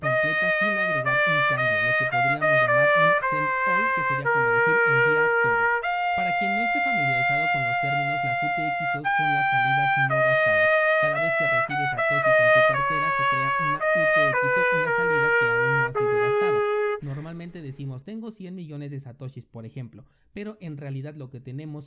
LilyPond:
\new Staff \with { instrumentName = "trumpet" } { \time 4/4 \tempo 4 = 113 dis''2 d''4 dis''4 | f''8 dis''8 d''4 c''2 | ais'2. f''4~ | f''1~ |
f''4 g''2 dis''4~ | dis''4 e''4 fis''8 e''8 dis''4 | cis''2 dis''4 b'4 | ais'2 gis'2 | }